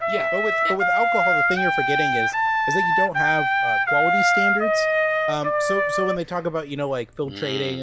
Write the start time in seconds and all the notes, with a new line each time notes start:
0.00 E5
0.79 F5
1.55 G5
2.33 A5
3.14 G5
3.86 F5
4.59 D#5
5.43 D5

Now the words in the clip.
Yeah, But with yeah. but with alcohol, the thing you're forgetting is is that you don't have uh, quality standards. Um, so so when they talk about you know like filtrating Mm.